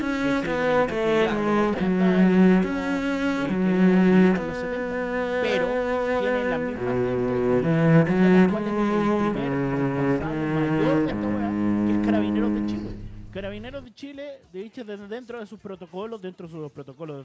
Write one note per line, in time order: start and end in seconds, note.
0.00 0.43 C#4
0.45 0.89 B3
0.89 1.29 A3
1.29 1.73 G#3
1.79 2.63 F#3
2.63 3.49 C#4
3.49 4.36 F#3
4.36 6.75 B3
6.77 7.62 B2
7.62 8.06 E3
8.08 8.49 F#3
8.49 9.34 G#3
9.34 10.21 C#3
10.21 11.08 D#3
11.11 12.85 G#2